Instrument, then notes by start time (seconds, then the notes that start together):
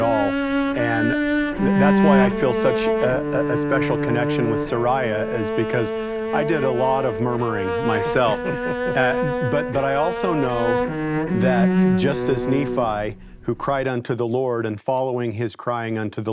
cello
0.00 C#4
0.76 D4
1.57 G3
2.30 A3
3.11 D3
4.68 A3
7.39 A#3
8.17 B3
9.76 A#3
10.50 B3
10.88 D#3
11.29 F#3
12.07 B2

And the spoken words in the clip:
all, and that's why I feel such a, a special connection with Sariah, is because I did a lot of murmuring myself. uh, but, but I also know that just as Nephi, who cried unto the Lord, and following his crying unto the